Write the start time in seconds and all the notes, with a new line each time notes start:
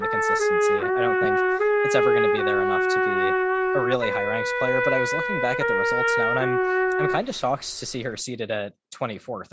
0.00 A4
0.40 G#4
0.82 F#4
1.59 G#4
2.37 F#4
4.01 B4
5.60 A#4
6.40 F#4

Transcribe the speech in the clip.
the consistency. I don't think it's ever going to be there enough to be a really high ranked player, but I was looking back at the results now and I'm I'm kind of shocked to see her seated at 24th.